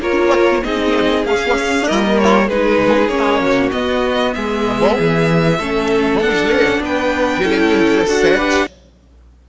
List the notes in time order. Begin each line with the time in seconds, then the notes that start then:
0.00 A#3 F4 A#4 C#5
0.63 C4 D#4 G#4 D#5
1.24 C#4 F5
1.86 G3 A#3 A#4 D#5
2.18 C#5
2.48 G#3 D#4 G#4 B4
3.08 A#3 C#4 C#5
3.41 F#4
3.71 B3 D#5
4.33 G#3 G#4 E5
4.98 E3
5.58 A3 C#4 A4
6.20 D4 F#5
6.48 C#4
6.80 B3 B4 G5
7.42 C#4 E4 A4
8.07 D4 F#4 F#5
8.35 G4 B4